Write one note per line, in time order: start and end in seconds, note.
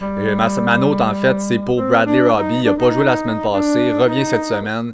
0.00 1.73 G3
1.76 2.04 C4
2.04 2.33 D4
2.36 2.63 D#4
2.63 2.77 D4
2.77 3.50 D#4
3.52 4.05 D4
4.05 4.63 D#4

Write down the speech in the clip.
Euh, ma, note, en fait, c'est pour Bradley Robbie. Il n'a pas joué la semaine passée, revient cette semaine.